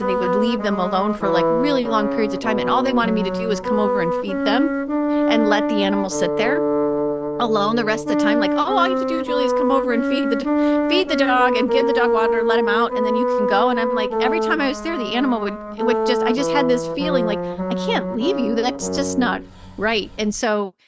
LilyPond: \new Staff \with { instrumentName = "bassoon" } { \time 4/4 \tempo 4 = 99 b4 gis4 e4 cis4 | b,4 fis4 b4 cis'4 | d'2 d2~ | d4~ d16 d'4 c'4 b8.~ |
b16 cis'4 d'4 cis'8 b8 ais8.~ | ais4~ ais16 b2 a8. | gis2 a4 e4 | f4 fis4 cis4 fis,4 | }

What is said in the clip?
and they would leave them alone for like really long periods of time. And all they wanted me to do was come over and feed them and let the animals sit there alone the rest of the time like oh all you have to do julie is come over and feed the feed the dog and give the dog water let him out and then you can go. And i'm like every time i was there the animal would would just i just had this feeling like i can't leave you that's just not right. And so